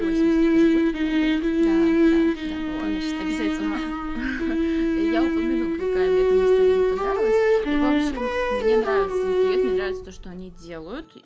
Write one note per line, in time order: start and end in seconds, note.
0.00 0.93 E4
0.93 1.41 D#4
1.41 2.35 E4
2.35 4.36 D#4
4.39 5.79 E4
5.79 6.96 F#4
6.96 7.16 G4
7.16 7.63 A4
7.64 8.11 D4
8.16 8.60 B4
8.60 8.84 A4
8.84 9.08 G4
9.08 10.02 F#4